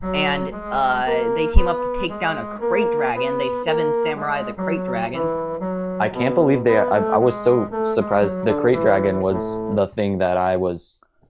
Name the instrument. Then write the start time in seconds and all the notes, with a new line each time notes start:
bassoon
0.02 F#3
0.51 G#3
1.05 A#3
1.55 B3
2.08 G#3
2.60 A#3
3.14 B3
3.65 A#3
4.15 G#3
4.57 F#3
5.13 E3
5.59 F#3
6.12 B2
6.66 B3
6.92 A3
7.19 G#3
7.70 A3
7.99 G#3
8.20 F#3
8.46 D3
8.71 E3
9.28 A2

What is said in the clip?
and uh, they team up to take down a krayt dragon. They seven samurai the krayt dragon. I can't believe they. I, I was so surprised. The krayt dragon was the thing that I was